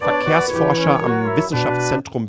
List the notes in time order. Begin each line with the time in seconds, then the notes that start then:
0.00 B3 D4 C#5 D5
0.25 F#4 B4
0.48 E3 G4 C#5
0.75 C#4
0.98 F#3 A#4
1.06 F#4
1.26 E4
1.51 B2 D4 F#4 B4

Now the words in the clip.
Verkehrsforscher am Wissenschaftszentrum